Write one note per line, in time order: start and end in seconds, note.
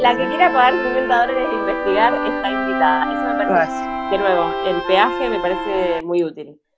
0.00 1.21 A3
0.00 0.62 E4
0.00 1.20 A4
0.00 1.22 C5
0.65 1.23 F4
1.22 2.43 B3
1.22 1.82 E4
1.22 3.62 G4
1.22 2.41 D5
1.82 2.42 D4
2.41 4.22 C4
2.41 3.01 C4
2.41 3.01 E5
3.01 3.61 D4
3.01 3.63 F5
3.62 4.82 E4
3.62 6.00 C5
3.62 4.83 G5
4.25 4.83 G4
4.83 5.43 F4
4.83 6.00 F4
4.83 6.00 A5
5.43 6.00 E4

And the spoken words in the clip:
la que ¿eh? quiera pagar 50 dólares e investigar está invitada. Eso me parece, Gracias. de nuevo, el peaje me parece muy útil.